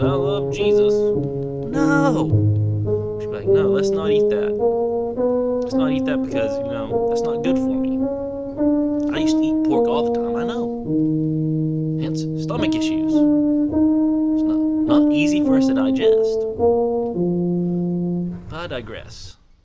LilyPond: \new Staff \with { instrumentName = "tuba" } { \time 4/4 \tempo 4 = 105 cis4 gis4 cis4 dis4 | gis,4 gis4 g4 gis4 | ais4 b4 c'4 cis'4 | ais4 c'4 cis'4 d'4 |
dis'4 ais2 dis4~ | dis2 dis'4 d'4 | dis'2 d'4 c'4 | a4 ais4 f2 | }